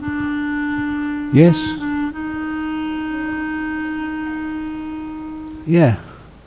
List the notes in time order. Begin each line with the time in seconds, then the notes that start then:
0.00 D4
1.43 D#4
1.77 D4
2.11 D#4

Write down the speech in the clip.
Yes? Yeah.